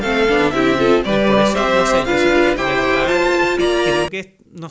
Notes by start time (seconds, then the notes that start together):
0.00 A3 C4 A4 F5
0.28 B3 D4
0.50 C4 E4 G4 E5
0.77 F4 A4
1.04 G3 G4 B4 D5
1.53 C4 C5 E5
2.04 D4 F4 B4 F5
2.56 E4 G4 C5 G5
3.06 F4 A5
3.58 A#3 D5 A#5